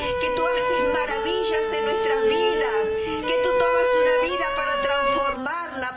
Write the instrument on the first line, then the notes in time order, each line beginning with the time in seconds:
violin
0.00 B4
1.09 A4
3.22 B4
4.28 C#5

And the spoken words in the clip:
que tú haces maravillas en nuestras vidas, que tú tomas una vida para transformarla,